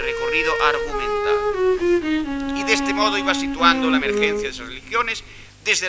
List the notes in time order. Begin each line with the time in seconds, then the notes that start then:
0.00 A#4
0.89 G#4
1.54 F#4
1.79 F4
2.02 D#4
2.24 C#4
3.57 C4
4.01 G#3